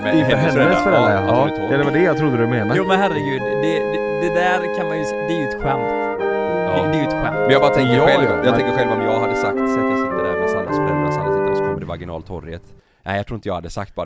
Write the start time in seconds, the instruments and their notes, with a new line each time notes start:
0.00 tuba C4, trombone D#4, horn C5, trumpet G#5
0.30 trumpet G5
0.57 tuba D4, trombone F4, trumpet F5
0.86 horn A#4
1.13 trombone D#4, tuba D#4, trumpet G5
2.81 tuba G3, trumpet A#5
3.37 tuba G#3, horn C5, trumpet G#5
5.60 trombone D4, horn A#4, trumpet F5
6.18 tuba G3, trombone D#4, trumpet G5
6.48 tuba F3
6.75 tuba D#3
7.04 horn C5
7.16 horn D5
7.31 tuba G#3, horn C5, trumpet F5
7.86 tuba A#3, trombone D4, horn A#4
8.17 horn G#4
8.42 tuba B3, horn G4, trumpet G5
8.98 trumpet F5
9.53 tuba C4, trombone C4, trumpet E5
10.09 tuba F#3, horn A4, trumpet D5
10.37 trombone A3
10.67 tuba D3, trombone D4, horn G4, trumpet C5
10.95 horn F#4
11.21 tuba G3, horn G4, trumpet B4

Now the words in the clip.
med inför hennes föräldrar, hon ja, är ja. torr ja det var det jag trodde du menade jo men herregud, det, det, det där kan man ju det är ju ett skämt Ja. det, det är ju ett skämt Men jag bara tänker Ja, själv, ja, jag men- tänker själv om jag hade sagt, säg att jag sitter där med Sannas föräldrar, Sanna sitter och så kommer det vaginal torrhet Nej jag tror inte jag hade sagt bara